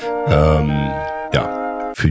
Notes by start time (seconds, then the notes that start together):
0.00 A#3 D4 A#4 F5
0.65 D#4 G5
1.29 C4 G#4 F5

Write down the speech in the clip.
ähm, ja für